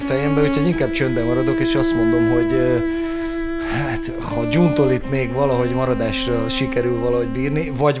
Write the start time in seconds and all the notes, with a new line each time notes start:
0.00 C#4
0.70 E4
4.29 D4
5.01 C4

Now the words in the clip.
fejembe, úgyhogy inkább csöndben maradok, és azt mondom, hogy Hát, ha Giuntolit még valahogy maradásra sikerül valahogy bírni, vagy